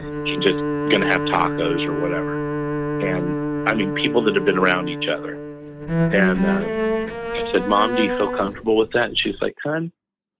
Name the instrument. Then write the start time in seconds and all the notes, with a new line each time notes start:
cello
0.00 D3
5.88 E3
6.12 F#3
6.37 G3
6.61 A3
7.09 A#3
7.56 B3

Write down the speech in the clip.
and just going to have tacos or whatever. And I mean, people that have been around each other. And uh, I said, Mom, do you feel comfortable with that? And she's like, Hun,